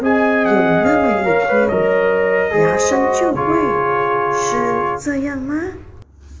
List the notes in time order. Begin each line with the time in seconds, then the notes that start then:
0.00 C4 G#4 D#5 G#5
0.45 F#5
0.84 C#4 F5
1.24 A#4 C#5
1.48 B4
1.68 F#3 A#4 D#5
2.50 G#3 G#4 C5
2.91 F#4
3.34 C#3 F4 G#4 C#5